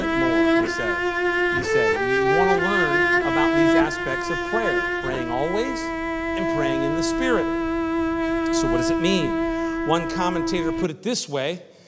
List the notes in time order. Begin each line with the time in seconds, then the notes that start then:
0.00 E4
0.66 F4
1.63 A4
1.95 G4
2.58 F4
3.21 E4
3.85 F4
5.15 E4